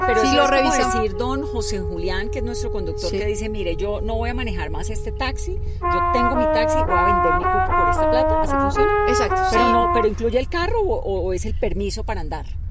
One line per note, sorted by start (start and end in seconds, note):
0.00 1.05 F#4
1.05 5.81 G#4
5.81 6.34 F4
6.34 6.87 D#4
6.88 7.41 F4
7.42 7.69 F#4
7.70 7.96 F4
7.96 8.47 D#4
8.47 8.74 C#4
8.75 9.28 G#4
9.29 9.54 F#4
9.54 10.07 F4